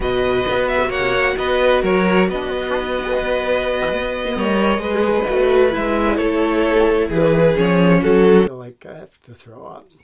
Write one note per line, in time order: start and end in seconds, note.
0.00 0.45 B2
0.00 4.33 F#4
0.00 0.88 B4
0.00 0.68 D#5
0.47 0.89 B3
0.68 0.91 E5
0.88 1.34 A#3
0.88 1.34 C#5
0.88 1.37 F#5
1.37 1.83 B3
1.37 1.82 B4
1.37 1.83 D#5
1.82 2.28 F#3
1.82 2.27 A#4
1.82 2.29 C#5
2.28 4.35 B3
2.28 4.36 B4
2.28 5.73 D#5
4.35 4.78 G3
4.35 4.80 A#4
4.35 4.81 C#5
4.78 5.23 G#3
4.78 5.26 G#4
4.78 6.16 B4
5.28 5.75 A3
5.28 5.71 F#4
5.71 6.18 G#3
5.71 7.54 E4
5.71 6.16 E5
6.16 7.09 A3
6.16 7.07 A4
6.16 7.08 C#5
7.08 7.55 E3
7.08 8.00 G#4
7.08 7.57 B4
7.55 8.03 F3
7.55 8.46 C#4
7.55 8.02 C#5
8.02 8.47 F#3
8.02 8.47 F#4
8.02 8.47 A4